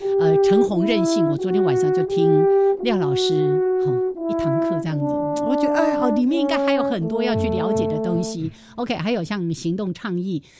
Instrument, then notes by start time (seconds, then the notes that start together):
horn
0.00 G4
0.71 E4
1.37 F#4
2.07 G4
2.79 F#4
4.15 E4
4.90 D4
6.26 C#4
7.00 A3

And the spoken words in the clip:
呃陈红任性，我昨天晚上就听廖老师好。一堂课这样子，我觉得哎，好，里面应该还有很多要去了解的东西。OK，还有像行动倡议，